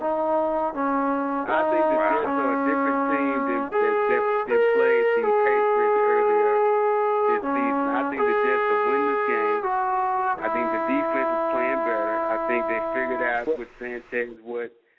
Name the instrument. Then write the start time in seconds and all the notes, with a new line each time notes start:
trombone
0.00 D#4
0.73 C#4
1.49 D#4
2.25 C#4
3.72 G#4
4.49 A#4
5.22 G#4
7.41 C#4
8.17 G#4
9.63 F#4
10.37 E4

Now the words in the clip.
I think the Wow. Jets are a different team than that that than played the Patriots earlier this season. I think the Jets will win this game. I think the defense is playing better. I think they figured out with Sanchez what